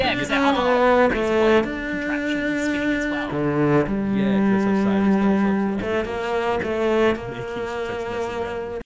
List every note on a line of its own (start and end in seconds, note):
0.02 0.29 D4
0.29 0.55 C#4
0.55 1.10 B3
1.13 1.64 A3
1.64 3.29 D4
3.31 3.86 D3
3.86 5.79 G3
5.81 6.04 A3
6.04 6.59 A#3
6.63 7.15 A3
7.15 8.80 A#3